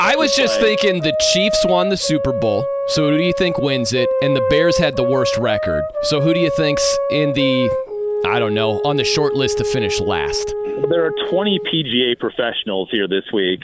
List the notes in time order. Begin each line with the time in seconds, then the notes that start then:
0.00 C#5
0.99 D#5
2.00 C#5
3.94 C5
4.92 C#5
5.41 D#5
5.93 D5
6.14 C#5
7.37 C5
7.87 G#4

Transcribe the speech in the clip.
I was just like, thinking the Chiefs won the Super Bowl. So who do you think wins it? And the Bears had the worst record. So who do you think's in the I don't know, on the short list to finish last? There are 20 PGA professionals here this week.